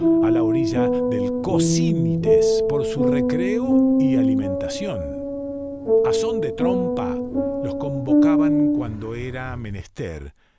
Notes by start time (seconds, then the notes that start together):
0.00 E4
0.74 B3
1.49 E3
2.24 A3
2.97 B3
3.68 C4
4.40 C#4
5.86 A3
6.59 B3
7.34 C#4
8.07 D4